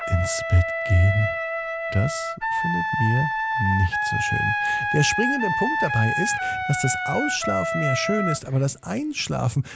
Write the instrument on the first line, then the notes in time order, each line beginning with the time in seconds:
trumpet
0.00 E5
2.40 A5
3.90 G#5
5.39 A5
5.89 G#5
6.38 F#5
7.40 E5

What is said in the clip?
ins Bett gehen, das findet Mia nicht so schön. Der springende Punkt dabei ist, dass das Ausschlafen ja schön ist, aber das Einschlafen